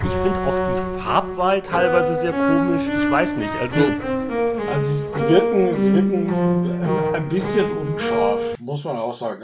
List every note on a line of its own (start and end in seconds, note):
0.01 1.72 F#3
1.76 2.30 B3
2.30 2.85 C#4
2.85 3.40 D4
3.40 3.69 D#4
3.71 4.00 D4
4.01 4.29 C4
4.29 4.57 A#3
4.57 5.14 G#3
5.18 5.73 A#3
5.73 6.29 G3
6.29 6.85 F3
6.85 7.42 D#3
7.44 8.00 G#3
8.00 8.55 A#3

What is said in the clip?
Ich finde auch die Farbwahl teilweise sehr komisch. Ich weiß nicht. Also. Hm. Also sie, sie, wirken, sie wirken ein bisschen unscharf, muss man auch sagen.